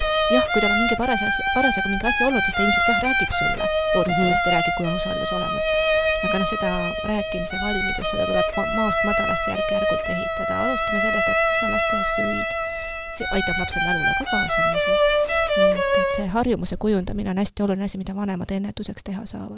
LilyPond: \new Staff \with { instrumentName = "violin" } { \time 4/4 \tempo 4 = 118 dis''4 f''4 g''2 | gis''8 g''8 f''4 g''8 f''8 dis''4 | f''4. dis''2~ dis''8~ | dis''2~ dis''8. fis''4 dis''16~ |
dis''8. e''2 dis''4 e''16~ | e''1~ | e''2 fis''4 g''4 | fis''8 e''8 d''4 e''8 d''8 cis''4 | }